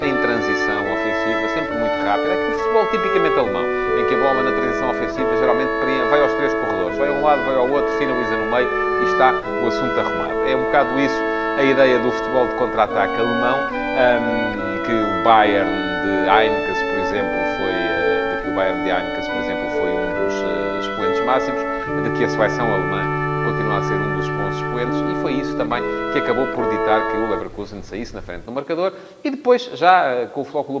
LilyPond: <<
  \new Staff \with { instrumentName = "oboe" } { \time 4/4 \tempo 4 = 70 d''4 e''4 fis''4 e''4 | d''2 cis''2 | b'4 cis''4 d''4 e''4 | cis''2. fis''4 |
g''8 fis''8 e''4 fis''4 a''4 | g''4. fis''2 e''8~ | e''4. d''2~ d''8~ | d''2 e''4 cis''4 | }
  \new Staff \with { instrumentName = "trumpet" } { \time 4/4 a'2~ a'8 d''8 cis''4 | b'2 a'2 | b'4 a'2 b'4 | a'2. cis''4 |
b'4. a'2~ a'8~ | a'2~ a'8 b'4.~ | b'8 a'2.~ a'8~ | a'2 b'4 a'4 | }
  \new Staff \with { instrumentName = "horn" } { \time 4/4 fis'4 e'4 d'8 a'4 g'8 | fis'4 e'2.~ | e'2 fis'4 e'4~ | e'2. cis'4 |
d'4 e'4. d'4 cis'8 | d'8 e'8 cis'8 d'2~ d'8~ | d'8 cis'4 fis'2~ fis'8~ | fis'2 e'2 | }
  \new Staff \with { instrumentName = "tuba" } { \time 4/4 d'4 cis'4 d'4 a4 | b8 a8 gis4 a2 | gis4 a4 gis8 fis8 gis4 | a2. ais4 |
b4 cis'4 d'4 a4 | b8 cis'8 a8 d'8 cis'8 b8 a8 g8~ | g8 a4 d2~ d8~ | d4 d'4 gis4 a4 | }
>>